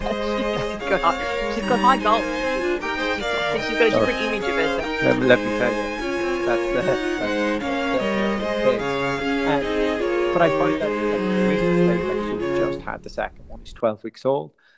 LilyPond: <<
  \new Staff \with { instrumentName = "violin" } { \time 4/4 \tempo 4 = 150 dis''2 f''2 | ais''4 gis''2 g''4 | f''4 g''4 gis''4 f''4 | g''4 gis''2.~ |
gis''4 fis''2 f''4 | dis''2 f''2 | dis''4 cis''2 c''4~ | c''2. cis''4 | }
  \new Staff \with { instrumentName = "violin" } { \time 4/4 c''2 cis''2~ | cis''4 c''2 ais'8 c''8 | d''4 dis''2 cis''8 c''8 | ais'4 c''2 cis''4~ |
cis''2 c''4 cis''4~ | cis''4 c''4 cis''4 gis'4~ | gis'2 g'4 gis'4~ | gis'1 | }
  \new Staff \with { instrumentName = "viola" } { \time 4/4 gis'2. ais'4 | dis'2~ dis'8 f'8 g'8 gis'8 | ais'2~ ais'8 gis'4. | dis'2. f'4~ |
f'4 fis'8 f'8 dis'4 cis'4 | ais'4 gis'2 cis'4 | dis'4 f'4 dis'2~ | dis'4 f'4 fis'8 dis'8 f'4 | }
  \new Staff \with { instrumentName = "cello" } { \time 4/4 gis2 cis'8 c'8 ais8 gis8 | g4 gis8 ais8 c'8 d'8 dis'4 | ais4 dis'4 c'4 cis'4 | dis'4 gis2 cis'8 c'8 |
ais8. cis'16 dis'4 gis4 ais4 | g4 gis4 cis4 cis'4 | c'4 ais4 dis4 gis4 | fis4 f4 gis4 cis4 | }
>>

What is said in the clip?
she's got she's got high goals. She's this is she's, oh, she's got a different oh, image of herself. Let me let me tell you, that's uh, that's that's definitely the case. Um, but I find that like recently, like so we've just had the second one. He's twelve weeks old,